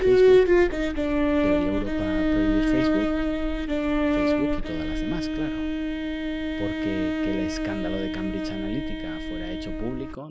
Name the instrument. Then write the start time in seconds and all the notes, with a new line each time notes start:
viola
0.00 F#4
0.46 F4
0.71 D#4
0.94 D4
1.85 D#4
3.68 D4
4.64 D#4